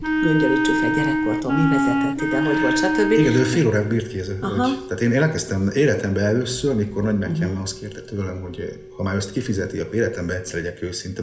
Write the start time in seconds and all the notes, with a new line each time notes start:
0.02 D#4
1.44 C#4
2.16 D#4
3.55 F#4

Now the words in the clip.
göngyölítsük egy gyerekkortól, mi vezetett ide, hogy volt, stb. Igen, de ő fél órát bírt ki ez Tehát én elkezdtem életemben először, amikor nagy uh-huh. Mhm. azt kérte tőlem, hogy ha már ezt kifizeti, akkor életemben egyszer legyek őszinte.